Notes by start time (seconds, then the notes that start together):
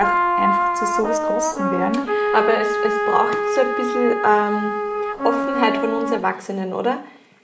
0.00 F4
1.03 D#4
1.55 C#4
2.06 G#4
5.18 C#4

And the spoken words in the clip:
einfach zu so was Großen werden. Aber es, es braucht so ein bisschen ähm, Offenheit von uns Erwachsenen, oder?